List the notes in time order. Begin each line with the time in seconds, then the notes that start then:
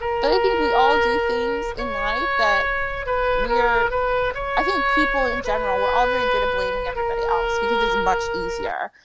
0.00 A#4
1.77 C#5
3.06 B4
3.48 A#4
3.90 B4
4.34 C#5
5.44 B4
6.95 A#4